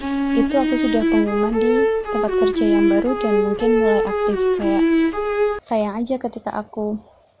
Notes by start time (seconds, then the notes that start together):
0.00 C#4
0.49 D#4
1.00 E4
1.27 G#4
1.52 A4
2.04 G#4
2.28 F#4
2.54 E4
3.05 G#4
3.59 A4
4.07 G#4
4.33 F#4
4.62 E4
5.12 G#4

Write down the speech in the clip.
itu aku sudah pengumuman di tempat kerja yang baru dan mungkin mulai aktif kayak sayang aja ketika aku